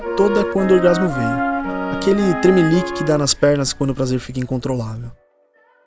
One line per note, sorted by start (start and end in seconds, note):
0.00 0.56 A#3
0.00 0.55 F4
0.00 0.54 A#4
0.00 0.55 C#5
0.55 1.09 C4
0.55 1.09 D#4
0.55 0.81 G#4
0.55 1.07 D#5
0.81 1.08 F#4
1.07 2.16 C#4
1.07 1.63 C#4
1.07 1.63 F4
1.07 1.61 F5
1.64 2.14 F#3
1.64 2.15 A#4
1.64 2.72 D#5
2.14 2.67 G#3
2.14 2.69 C4
2.14 3.22 G#4
2.67 3.21 C#3
2.67 3.23 F4
2.67 3.26 C#5